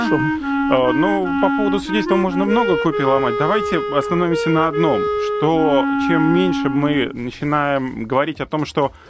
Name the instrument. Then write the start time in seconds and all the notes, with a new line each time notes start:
clarinet
0.00 D#4
0.39 C#4
0.80 D#4
1.20 C#4
1.84 D#4
2.05 F4
2.26 C#4
2.46 A#4
2.89 G#4
4.27 A#4
4.69 G#4
5.51 C#4